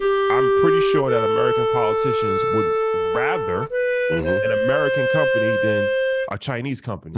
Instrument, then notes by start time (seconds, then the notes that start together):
clarinet
0.00 G4
1.05 A4
3.69 B4
4.22 C5